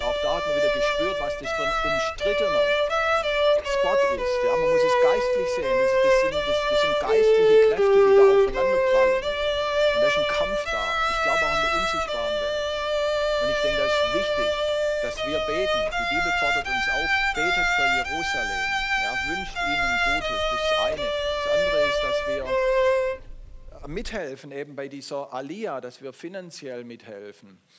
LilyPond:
\new Staff \with { instrumentName = "violin" } { \time 4/4 \tempo 4 = 83 d''2 e''4 d''4 | e''8 d''8 cis''8. b'2 c''16~ | c''8. d''4 a'4 g'4 c''16~ | c''8. d''2 e''4~ e''16~ |
e''8. d''2.~ d''16~ | d''4 dis''4 f''4 g''4 | f''4 g''2 f''4 | dis''4 d''2 c''4 | }